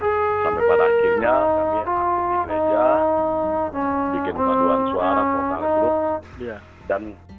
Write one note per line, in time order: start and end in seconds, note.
0.00 0.59 G#4
0.59 1.21 A#4
1.23 1.85 D#4
1.85 2.47 F4
2.48 3.72 D#4
3.72 4.34 C#4
4.36 4.99 C4
4.99 5.59 C#4
5.59 6.22 D#4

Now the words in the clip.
Sampai pada akhirnya kami aktif di gereja, bikin paduan suara, vokal grup, Iya. dan